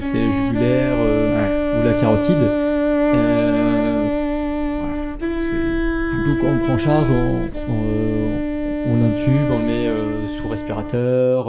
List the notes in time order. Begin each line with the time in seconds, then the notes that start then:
0.00 C#4
0.53 D4
5.20 E4
7.52 D4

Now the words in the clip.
c'était jugulaire euh, Ouais, ou la carotide? Euh, c'est donc on prend en charge, on, on, euh, on l'intube, on le met euh, sous respirateur.